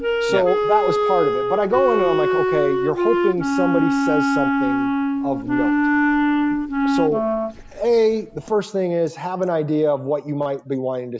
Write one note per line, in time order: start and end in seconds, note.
0.00 0.42 A#4
0.43 1.68 G#4
1.69 2.93 F#4
2.93 3.35 F4
3.36 5.44 C#4
5.45 6.68 D4
6.68 7.09 C#4
7.09 7.51 A3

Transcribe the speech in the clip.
So yeah. that was part of it. But I go in and I'm like, okay, you're hoping somebody says something of note. So a, the first thing is have an idea of what you might be wanting to